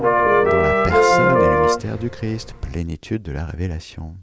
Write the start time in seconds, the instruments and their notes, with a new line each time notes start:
0.00 tuba A#3, trombone F4, horn A#4, trumpet D5
0.24 tuba G#3
0.44 tuba G3, trombone G4, trumpet E5
0.90 tuba A3, trombone F4, horn C5, trumpet F5
1.10 tuba F3
1.34 tuba A#3, trumpet D5
1.56 horn A#4